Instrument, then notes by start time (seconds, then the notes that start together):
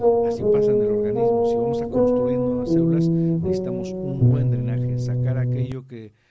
tuba
0.00 A#3
0.41 G#3
1.15 A#3
1.93 B3
2.67 E3
3.42 F#3
4.20 B2